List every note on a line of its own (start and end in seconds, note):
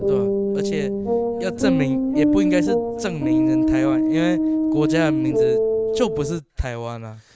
0.00 1.05 G3
1.05 1.58 A#3
1.60 2.12 C4
2.12 2.66 D4
2.66 3.20 A#3
3.20 5.31 D#4
5.31 6.38 A3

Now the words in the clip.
对。而且要证明，也不应该是证明人台湾，因为国家的名字就不是台湾啊。